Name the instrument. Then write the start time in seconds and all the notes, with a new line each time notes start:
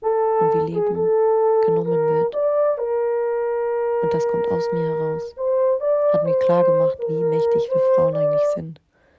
horn
0.02 A4
0.72 G#4
0.95 A4
1.85 A#4
2.33 D5
2.78 A#4
5.36 C5
5.80 D5
6.25 C5
6.99 A#4
7.68 C5
8.12 D5